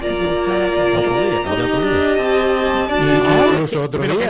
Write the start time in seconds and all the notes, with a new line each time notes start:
0.00 A#3 F4 D5 A#5
1.45 D#4 G4 D#5
1.81 D4
2.16 C4 A5
2.88 D4 F#4 D5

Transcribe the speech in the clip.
Hay que buscar Otro día, cambiar otro día. Y, No, incluso es que- otro pero día.